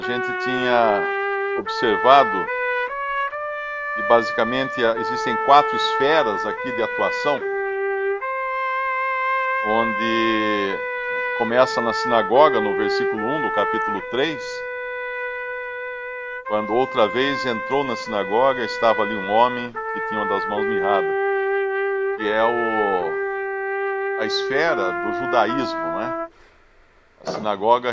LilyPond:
\new Staff \with { instrumentName = "trumpet" } { \time 4/4 \tempo 4 = 73 fis'4 g'4 a'4 b'8 cis''8 | d''2 a'2 | b'4 g'4 c''2~ | c''4 b'4 a'4 g'4 |
a'4 b'2. | c''2 b'2 | a'4 g'2 a'4 | g'2 f'4 e'4 | }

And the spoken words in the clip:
gente tinha observado que basicamente existem quatro esferas aqui de atuação, onde começa na sinagoga, no versículo 1 do capítulo 3, quando outra vez entrou na sinagoga, estava ali um homem que tinha uma das mãos mirrada, que é o, a esfera do judaísmo, não é? A sinagoga